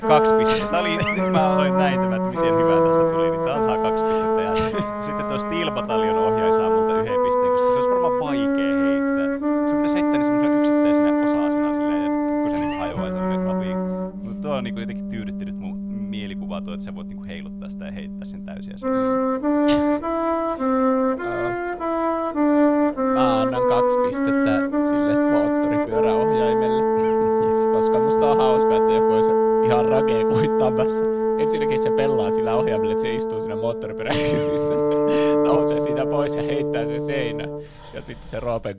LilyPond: \new Staff \with { instrumentName = "bassoon" } { \time 4/4 \tempo 4 = 51 a8 gis8 fis4 e4 a4 | gis4 a4 b4 cis'4 | d'2. fis4 | g1 |
c'8 d'8 e'8 c'8 f'8 e'8 d'8 c'8 | b8 cis'8 d'4 a2~ | a1~ | a4 d2. | }